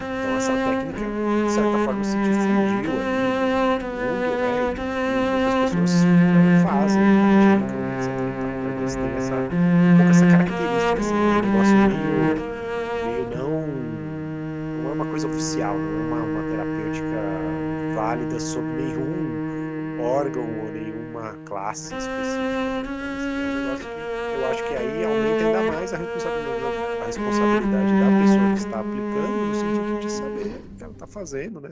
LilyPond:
\new Staff \with { instrumentName = "cello" } { \time 4/4 \tempo 4 = 63 c'4 gis4 g4 c'4 | b4 c'4 f4 g4 | c2 f4 ais8 gis8 | g8 dis8 ais4 dis2~ |
dis1~ | dis2. c'4 | cis'4 ais4 a4 ais4~ | ais8 gis8 g4 gis2 | }